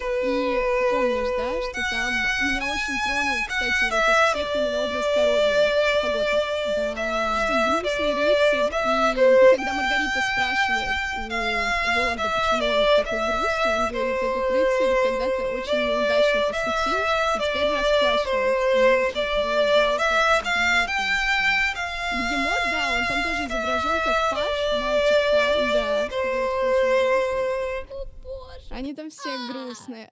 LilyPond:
\new Staff \with { instrumentName = "violin" } { \time 4/4 \tempo 4 = 69 b'2 fis''4 gis''4 | fis''8 e''8 d''2. | e''4 d''4 e''8 c''8 g''4~ | g''4 f''4 e''8 d''8 e''4 |
c''2 d''4 e''4 | d''4 c''4 d''4 e''8 f''8 | g''4 f''2 e''4 | d''2 c''2 | }